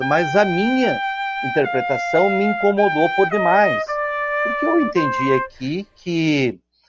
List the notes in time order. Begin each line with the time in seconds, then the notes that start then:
0.00 G5
1.63 F5
2.76 G5
3.30 D#5
3.87 D5
4.95 C5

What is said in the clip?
mas a minha interpretação me incomodou por demais, porque eu entendi aqui que